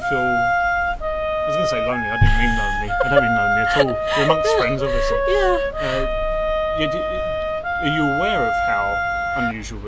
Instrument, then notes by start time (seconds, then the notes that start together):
clarinet
0.00 F5
0.99 D#5
1.90 G#5
2.87 F5
3.83 D#5
4.77 C#5
5.72 D#5
7.62 F5